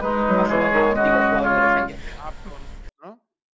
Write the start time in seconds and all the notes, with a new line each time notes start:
0.00 G#3 D#4 B4
0.28 F#3
0.48 E3 G#4 C#5
0.72 D#3
0.95 C#3 F#4 D#5
1.42 F4 C#5